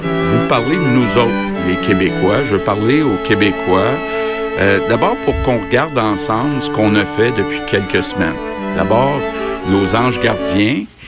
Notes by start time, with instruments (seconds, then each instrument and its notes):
0.00 cello E3, viola C#4, violin G4 E5
0.50 cello D3, viola D4, violin F#4 F#5
1.00 cello G3, violin B4 E5
1.26 violin G5
1.52 viola C#4, violin A4 E5
1.80 cello F#3
2.04 cello E3, viola D4, violin F#5
2.28 cello D3
2.55 cello A3, viola C#4, violin E5
6.06 cello D3, viola D4, violin F#5
7.58 cello D4
7.87 cello C#4
8.09 cello B3, violin B4
8.36 cello A3
8.56 cello G3, violin E5
9.09 cello A3, viola C#4, violin A4
9.37 violin G4
9.59 cello A#3, violin F#4 F#5
10.11 cello B3, viola B3, violin D5
10.36 cello A3, viola C#4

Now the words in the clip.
vous parler de nous autres, les Québécois. Je veux parler aux Québécois. D'abord pour qu'on regarde ensemble ce qu'on a fait depuis quelques semaines. D'abord, nos anges gardiens